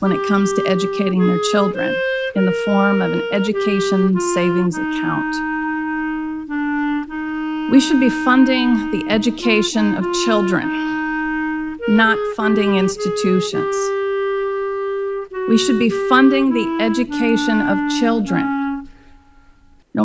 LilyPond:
\new Staff \with { instrumentName = "clarinet" } { \time 4/4 \tempo 4 = 102 g'2 gis'4 c''4 | ais'2 g'4 f'4 | dis'2. d'4 | dis'1 |
f'8 dis'8 f'4 dis'2 | ais'8 gis'8 g'4 gis'4 g'4~ | g'2 fis'4 g'4 | e'4 d'2 cis'4 | }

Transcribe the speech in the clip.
when it comes to educating their children in the form of an education savings account. We should be funding the education of children, not funding institutions. We should be funding the education of children, no